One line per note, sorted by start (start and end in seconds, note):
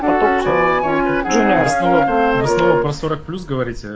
0.00 0.20 D4
0.00 0.83 F#4
0.00 0.43 A4
0.00 0.41 F#5
0.21 0.41 C#4
0.41 0.84 B3
0.41 0.82 D5
0.41 1.22 G#5
0.82 1.25 C#4
0.82 1.23 F4
0.82 1.02 C#5
1.05 1.23 B4
1.22 1.67 C4
1.22 1.64 D#4
1.22 1.84 G#4
1.22 1.62 F#5
1.62 2.05 C#4
1.62 2.06 C#4
1.62 2.34 F5
1.84 2.04 A#4
2.05 2.47 A3
2.05 2.43 C4
2.05 2.44 C5
2.37 2.46 D#5
2.43 2.87 A#3
2.43 2.84 F4
2.43 2.85 A#4
2.43 2.87 C#5